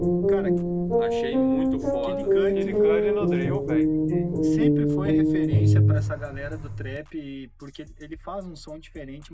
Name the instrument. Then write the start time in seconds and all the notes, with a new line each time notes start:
tuba
0.00 F3
0.22 G3
0.45 F3
0.90 A#3
1.32 C4
1.83 C#4
2.25 G3
2.71 G#3
3.20 F3
3.44 C#3
3.66 D#3
4.10 F3
4.34 D#3
4.57 D3
5.04 D#3
5.51 G#2